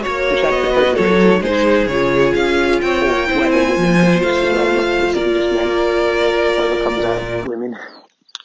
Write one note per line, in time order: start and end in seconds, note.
0.00 1.40 F#4
0.00 0.49 C#5
0.00 0.71 C#5
0.07 0.48 A#3
0.48 0.95 B3
0.48 0.95 D#5
0.71 0.93 B4
0.93 1.40 F#3
0.93 1.40 A4
0.93 1.42 C#5
1.40 1.86 G#3
1.40 1.88 D#4
1.40 2.81 G#4
1.40 1.87 C5
1.87 2.33 C#3
1.87 3.27 F4
1.87 2.33 C#5
2.34 2.81 C#4
2.34 2.80 F5
2.81 3.05 C4
2.81 3.28 C#5
2.81 3.50 G5
3.05 3.29 A#3
3.27 3.76 C4
3.27 3.72 E4
3.27 5.13 C5
3.50 4.20 G#5
3.72 4.22 F3
3.72 7.44 F4
4.22 5.14 A3
4.22 5.13 F5
5.13 6.99 A#3
5.13 7.46 A#4
5.13 7.46 D5
6.99 7.46 A#2